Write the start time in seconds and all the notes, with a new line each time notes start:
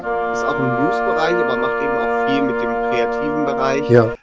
0.00 A#3 F4 D5